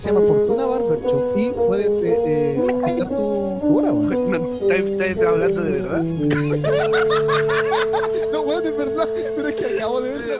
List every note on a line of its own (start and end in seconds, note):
0.03 0.48 G#3
0.48 1.00 A#3
1.04 1.55 B3
1.56 1.77 A#3
1.77 2.03 G#3
2.06 2.55 A#3
2.55 3.07 B3
3.09 3.60 C#4
3.60 4.10 D4
4.10 4.60 B3
4.60 5.11 G3
5.16 5.39 A3
5.39 5.65 G3
5.66 5.91 F#3
5.91 6.17 E3
6.17 6.64 D3
6.64 10.23 A3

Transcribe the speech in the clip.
se llama Fortuna Barber Shop y puedes eh, eh, agendar tu, tu hora, weón. No, ¿estás, hablando de verdad? No, weón, es verdad. Pero es que acabo de ver la